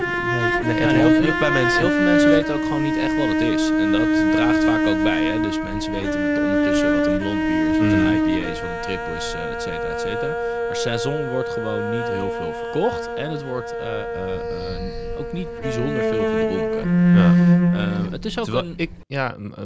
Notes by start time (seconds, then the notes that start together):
0.00 F4
0.63 D#4
1.24 F4
1.82 D4
2.42 D#4
6.03 D4
7.20 D#4
8.42 A#3
15.62 A3
16.83 F3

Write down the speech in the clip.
nee, nee, het Ja, nee, loopt heel- niet bij mensen. Heel veel mensen weten ook gewoon niet echt wat het is. En dat draagt vaak ook bij. Hè? Dus mensen weten wat ondertussen wat een blond bier is, wat een IPA is, wat een triple is, eh, et cetera, et cetera. Maar Saison wordt gewoon niet heel veel verkocht. En het wordt ook niet bijzonder veel gedronken. Ja. Het is ook Terwijl een... ik, ja,